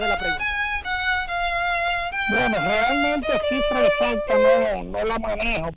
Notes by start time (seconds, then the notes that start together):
0.00 F5
0.18 F#5
0.39 G#5
0.84 F#5
1.27 F5
2.11 G5
2.54 F5
3.22 D#5
3.42 D5
4.27 C5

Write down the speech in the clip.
de la pregunta. Bueno, realmente cifra exacta no, no la manejo,